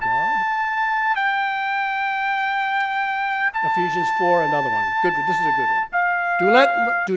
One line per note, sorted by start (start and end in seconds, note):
0.00 1.15 A5
1.15 3.50 G5
3.53 5.88 A5
5.91 7.07 F5